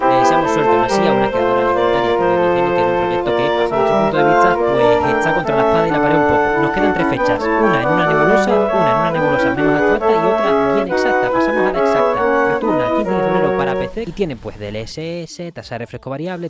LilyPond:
<<
  \new Staff \with { instrumentName = "clarinet" } { \time 4/4 \tempo 4 = 138 c''1 | d''4 c''2~ c''8 d''8~ | d''8 e''4 f''4 d''4 g''8~ | g''8 e''4 fis''2~ fis''8~ |
fis''8 g''8 a''8 g''8 fis''4. e''8~ | e''4 g''4 fis''4 e''4~ | e''4 fis''4 gis''4 e''4 | fis''4 dis''4 cis''2 | }
  \new Staff \with { instrumentName = "flute" } { \time 4/4 g'4 a'4 ais'4 c''4~ | c''8 ais'4 a'2 ais'8~ | ais'4. c''4 ais'4.~ | ais'8 a'2.~ a'8~ |
a'8 b'8 cis''4 d''4. b'8 | cis''4 b'4 a'8 b'8 cis''4~ | cis''4 b'2 cis''4~ | cis''4 b'4 ais'2 | }
  \new Staff \with { instrumentName = "saxophone" } { \time 4/4 e'4. f'8 g'4 f'4~ | f'1~ | f'8 g'4 f'4. d'4~ | d'8 cis'4 d'4. e'8 fis'8 |
e'8 d'8 e'4 d'8 fis'4 gis'8 | a'4 d'8 e'8 fis'8 gis'8 a'4 | gis'4 fis'4 e'8 fis'8 gis'4 | cis'4 dis'8 e'8 fis'2 | }
  \new Staff \with { instrumentName = "bassoon" } { \time 4/4 c'8 b8 a4 g4 a4 | ais4 f2~ f8 ais8~ | ais8 a8 g8 a4 ais4 a8 | e8 a4 d2 d'8 |
cis'8 b8 a4 b8 a8 g4 | a4 b8 cis'8 d'4 a4 | cis'4 dis'4 e'8 dis'8 cis'8 b8 | ais4 b4 fis2 | }
>>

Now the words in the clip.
Le deseamos suerte aún así a una creadora legendaria como Emi que en un proyecto que, bajo nuestro punto de vista, pues está contra la espada y la pared un poco. Nos quedan tres fechas, una en una nebulosa, una en una nebulosa menos abstracta y otra bien exacta. Pasamos a la exacta. Returna el 15 de febrero para PC y tienen pues DLSS, tasa de refresco variable,